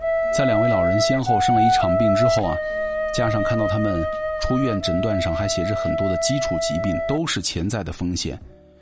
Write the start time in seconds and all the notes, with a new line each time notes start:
0.00 E5
1.23 F#5
1.80 E5
2.42 D#5
4.78 E5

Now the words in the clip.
在两位老人先后生了一场病之后啊，加上看到他们。出院诊断上还写着很多的基础疾病，都是潜在的风险，